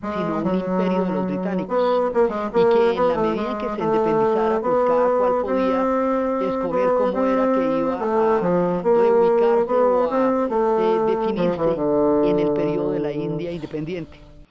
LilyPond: \new Staff \with { instrumentName = "bassoon" } { \time 4/4 \tempo 4 = 143 gis4 fis2. | b4 ais8 gis8 ais4 b8 a8 | gis4 a2 b4~ | b4 c'2. |
b4 c'2 a4 | f4 ais2 b4 | c'4 a2 f8 e8 | d1 | }